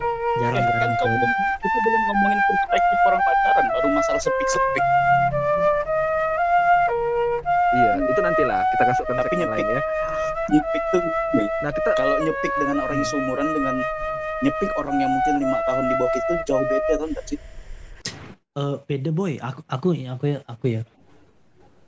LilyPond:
\new Staff \with { instrumentName = "flute" } { \time 4/4 \tempo 4 = 113 ais'4 f''4 g''4 a''4 | g''4 f''4 g''4 e''4 | c''4 f''4 d''4 dis''4 | f''4 ais'4 f''4 dis''4 |
fis''4 dis''2~ dis''8 e''16 fis''16 | e''2 dis''4 cis''4 | dis''1 | fis''4 e''2 dis''4 | }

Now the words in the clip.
jarang Eh, kan belum, kita belum ngomongin perspektif orang pacaran, baru masalah sepik-sepik. Iya, itu nantilah kita kasihkan Tapi segmen nyepik. lain ya. Nyepik tuh nih, Nah, kita kalau nyepik dengan orang yang Hmm. seumuran dengan nyepik orang yang mungkin lima tahun di bawah kita jauh beda tau enggak sih? Eh, beda boy aku aku aku ya aku ya